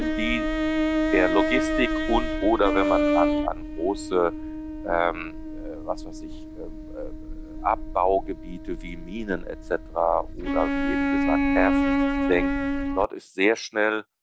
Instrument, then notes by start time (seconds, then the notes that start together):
viola
0.00 D#4
2.63 D4
3.47 D#4
10.44 C#4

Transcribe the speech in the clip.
die der Logistik und oder wenn man an, an große, ähm, äh, was weiß ich, äh, äh, Abbaugebiete wie Minen etc. oder wie eben gesagt Häfen denkt, dort ist sehr schnell,